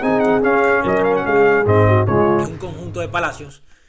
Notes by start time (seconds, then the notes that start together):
0.00 C4 D#4 G#4 G#5
0.19 F#5
0.41 C#4 F5
0.82 F#3 A#4 D#5
1.03 F5
1.15 F#5
1.25 G#3 G#4 F5
1.65 G#2 C4 D#5
1.87 F#4
2.06 C#3 G#3 F4 C#5